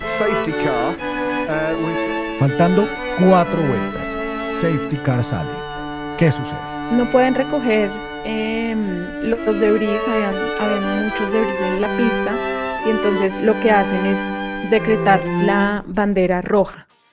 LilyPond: <<
  \new Staff \with { instrumentName = "violin" } { \time 4/4 \tempo 4 = 122 e''4 fis''4 gis''4 a''4~ | a''4 fis''2 e''4~ | e''2 fis''2~ | fis''1~ |
fis''2. e''4~ | e''4 fis''4 g''4 a''4 | g''4 a''4. b''8 g''4~ | g''2. a''4 | }
  \new Staff \with { instrumentName = "violin" } { \time 4/4 c''8 b'8 a'4 b'4 cis''4~ | cis''4 a'4 b'2 | a'1~ | a'1~ |
a'1 | cis''4 d''4. b'8 c''4 | b'4 e''4 d''8. a'16 b'4~ | b'2 c''2 | }
  \new Staff \with { instrumentName = "viola" } { \time 4/4 a'8 g'8 fis'8 e'8 d'4 e'4~ | e'4 d'2. | cis'2 d'2~ | d'1~ |
d'2. e'4 | a'2 d'8 g'4 fis'8 | g'2 fis'4 d'4~ | d'2 g'4 f'4 | }
  \new Staff \with { instrumentName = "cello" } { \time 4/4 a4 d'8 cis'8 b4 a4~ | a4 d'8 cis'8 b8 a8 g4 | a2 d2~ | d1~ |
d2 d'4 cis'4 | a4 d'8 c'8 b8 e'8 c'8 d'8 | g4 c'4 d'4 g4~ | g2 e4 f8 g8 | }
>>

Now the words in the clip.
Safety car. Uh, we've got Faltando cuatro vueltas, safety car sale. ¿Qué sucede? No pueden recoger em, los debris, habían, habían muchos debris en la pista y entonces lo que hacen es decretar la bandera roja.